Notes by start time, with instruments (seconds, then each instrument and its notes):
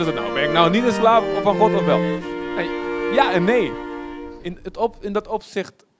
0.00 cello A#3, viola A#3, violin F4 D5
0.37 cello A3
0.72 cello G3, violin A#4 D#5
1.10 cello D#3, violin G4 D5
1.47 cello F3, viola F4, violin A4 C5
1.86 viola D#4
2.20 cello A#3, viola D4, violin F4 A#4